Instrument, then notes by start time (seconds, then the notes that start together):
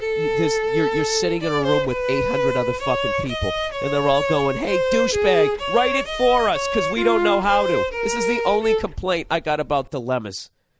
violin
0.00 A4
1.41 D5
1.63 C5
1.88 B4
2.79 C#5
3.29 D#5
3.71 C#5
4.66 C5
5.11 G#4
5.59 C#5
6.05 D#5
6.53 C#5
6.96 F4
7.47 C5
7.91 A#4
8.62 A4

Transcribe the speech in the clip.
you, you're you're sitting in a room with 800 other fucking people, and they're all going, "Hey, douchebag, write it for us because we don't know how to." This is the only complaint I got about dilemmas.